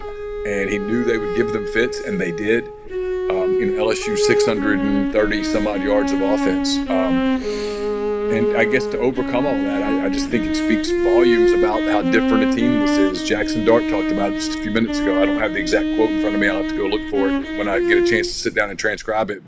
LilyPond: \new Staff \with { instrumentName = "viola" } { \time 4/4 \tempo 4 = 105 gis'1~ | gis'4 fis'2 gis'4 | cis'4 dis'4 cis'2 | c'4 gis2. |
cis'2 dis'4 f'4~ | f'8 dis'8 c'4 d'4 dis'4~ | dis'2 d'4 dis'4~ | dis'2 cis'8 dis'8 f'4 | }